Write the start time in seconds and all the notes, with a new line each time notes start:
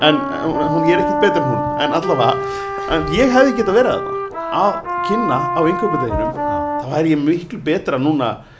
0.00 C#4
0.51 D4
2.02 G4
4.33 E4
4.84 F4
6.08 D#4
6.35 D4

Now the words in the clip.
en hún, er ekkit betur en hún, en allavega en ég hefði geta verið þarna. Að kynna á yngöpudeginum þá væri ég miklu betra núna